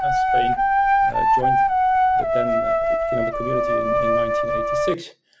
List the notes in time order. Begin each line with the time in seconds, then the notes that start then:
0.00 F#5
0.56 G5
1.13 A5
1.41 G5
1.68 F#5
2.21 E5
3.31 D5